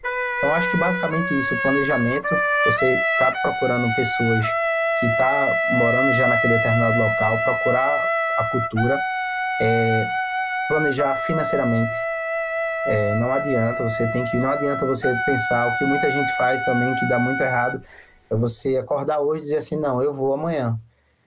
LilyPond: \new Staff \with { instrumentName = "trumpet" } { \time 4/4 \tempo 4 = 108 b'2 cis''2 | d''4 e''4 fis''2 | e''1~ | e''2.~ e''8. fis''16~ |
fis''2.~ fis''8. e''16~ | e''1~ | e''2. fis''4~ | fis''1 | }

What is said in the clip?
Então, acho que basicamente isso, o planejamento, você está procurando pessoas que está morando já naquele determinado local, procurar a cultura, é, planejar financeiramente. É, não adianta, você tem que, não adianta você pensar o que muita gente faz também que dá muito errado, é você acordar hoje e dizer assim, não, eu vou amanhã.